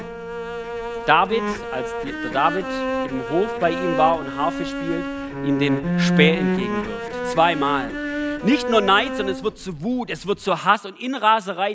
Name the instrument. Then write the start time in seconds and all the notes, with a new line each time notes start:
cello
0.00 A#3
1.29 G#3
1.56 A#3
2.09 D#4
2.35 D4
2.60 C4
3.09 A#3
3.63 C4
4.14 C#4
5.31 C#3
5.82 F3
6.34 F#3
6.59 G#3
6.85 A#3
7.11 B3
7.37 C#4
7.90 D4
8.40 B3
8.90 C4